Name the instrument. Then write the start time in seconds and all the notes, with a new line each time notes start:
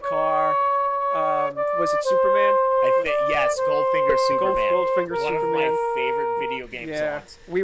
saxophone
0.00 C#5
1.54 D5
2.03 C5
3.04 D5
3.55 C5
5.09 A#4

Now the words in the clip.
car. Um, was it Superman? I think yes, Goldfinger Superman. Goldfinger one of my favorite video game Yeah, songs. we